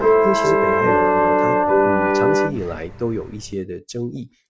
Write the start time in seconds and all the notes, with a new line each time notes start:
0.00 A3 E4 A4 C5
0.42 G3
0.81 F#3 D4
1.67 G3 G4 B4